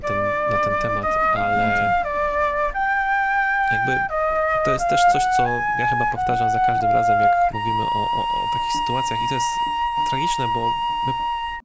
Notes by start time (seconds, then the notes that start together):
0.02 D5
1.01 D#5
1.35 F5
2.03 D5
2.73 G5
4.09 D#5
4.79 F5
5.12 F#5
5.45 G#5
6.15 F#5
6.81 F5
7.52 A#5